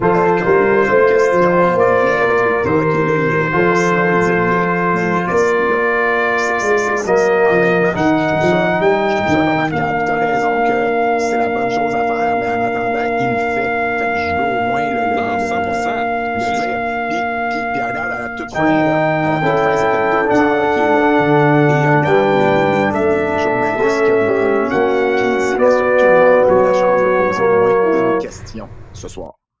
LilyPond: <<
  \new Staff \with { instrumentName = "trumpet" } { \time 4/4 \tempo 4 = 68 c''2 d''4 c''4~ | c''2 d''2 | dis''4 fis''4 g''4 f''4~ | f''1~ |
f''1~ | f''4 g''2 fis''4~ | fis''4 g''4 e''2 | fis''4 d''4 cis''2 | }
  \new Staff \with { instrumentName = "horn" } { \time 4/4 a'8 ais'8 c''4. ais'4. | a'2 ais'2~ | ais'1~ | ais'1~ |
ais'1~ | ais'2 a'2~ | a'4 b'4 a'4. g'8 | fis'2.~ fis'8 e'8 | }
  \new Staff \with { instrumentName = "trombone" } { \time 4/4 f'2. g'4 | f'1 | ais4 dis'2 d'4~ | d'1~ |
d'1~ | d'4 dis'4 e'4 d'4~ | d'2. cis'4~ | cis'4 b2 ais4 | }
  \new Staff \with { instrumentName = "tuba" } { \time 4/4 f8 g8 a8 f8 ais4 dis4 | f2 ais4. gis8 | fis8 f8 dis8 f8 g8 dis8 ais4~ | ais1~ |
ais1~ | ais4 dis4 cis'4 d'4 | d4 g4 a2 | ais4 b4 fis2 | }
>>